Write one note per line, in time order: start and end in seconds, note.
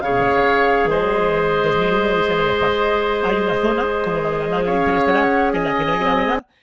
0.00 0.89 C#3
0.00 6.39 G#4
0.00 0.90 C#5
0.00 0.88 F5
0.89 4.64 G#3
0.89 4.65 C5
0.89 4.64 D#5
4.64 5.98 C#4
4.64 5.53 C#5
4.64 5.06 F5
5.06 5.50 F#5
5.52 6.39 D#5
5.52 6.39 G#5
5.98 6.39 C4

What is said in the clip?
por ejemplo. O en 2001 Odisea en el espacio. Hay una zona, como la de la nave de Interestelar, en la que no hay gravedad